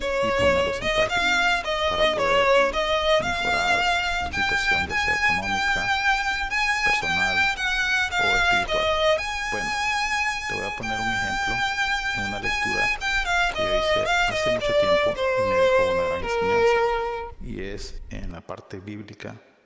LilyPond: \new Staff \with { instrumentName = "violin" } { \time 4/4 \tempo 4 = 111 cis''4. dis''8 f''4 dis''4 | cis''4 dis''4 f''2 | g''4 gis''4 g''2 | gis''4 g''4 fis''4 f''4 |
dis''4 gis''2. | g''2. gis''4 | g''8 f''8 dis''4 f''8 dis''8 d''4 | c''2 ais'2 | }